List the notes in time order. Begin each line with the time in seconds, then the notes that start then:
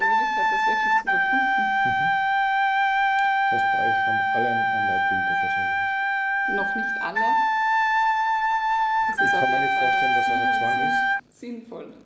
0.00 A5
1.06 G5
7.15 A5
9.16 G5